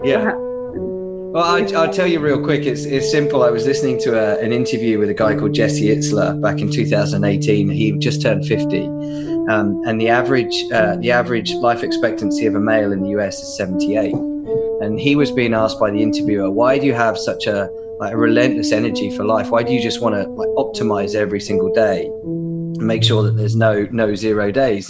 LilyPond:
\new Staff \with { instrumentName = "tuba" } { \time 4/4 \tempo 4 = 81 b4 fis4 g4 d4 | a2. d4~ | d2.~ d8 d'8~ | d'8 e'4 f'4 f4 f'8 |
e'8 d'4 cis'4 d'4 a8~ | a8 b8 cis'8 d'4 a4.~ | a8 d'4 b4 ais8 b8 a8 | gis4 a4 e4 a,4 | }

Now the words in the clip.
Yeah. Well, I, will tell you real quick. It's it's simple. I was listening to a, an interview with a guy called Jesse Itzler back in 2018. He just turned 50, um, and the average uh, the average life expectancy of a male in the US is 78. And he was being asked by the interviewer, "Why do you have such a like a relentless energy for life? Why do you just want to like optimize every single day?" make sure that there's no no zero days.